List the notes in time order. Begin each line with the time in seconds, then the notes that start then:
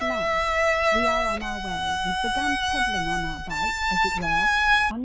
0.00 E5
1.40 F#5
3.49 A5
4.21 G#5